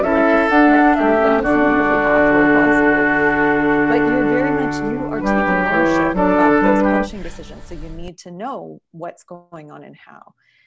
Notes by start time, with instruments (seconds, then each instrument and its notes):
0.00 bassoon C#4, clarinet E4, oboe A4, flute E5
0.49 clarinet D4, bassoon D4, flute F#5
0.95 bassoon A3, oboe G4, flute E5
1.18 clarinet C#4
1.42 bassoon D3, clarinet D4, oboe F#4, flute D5
2.33 flute A4
5.19 bassoon G3, oboe G4, flute B4
5.46 bassoon F#3
5.69 bassoon E3, clarinet E4, flute C#5
6.13 bassoon F#3, clarinet D4, oboe A4, flute D5
6.39 bassoon D3
6.60 bassoon G3, flute B4
6.83 oboe G4